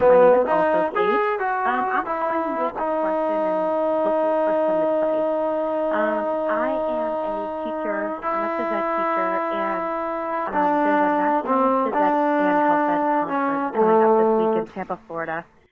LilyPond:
\new Staff \with { instrumentName = "trombone" } { \time 4/4 \tempo 4 = 131 b4 dis'4 gis'4 fis'4~ | fis'8 e'4. dis'2~ | dis'1~ | dis'1~ |
dis'2 e'2~ | e'2. d'4~ | d'4 c'4 d'2~ | d'4 cis'4 a2 | }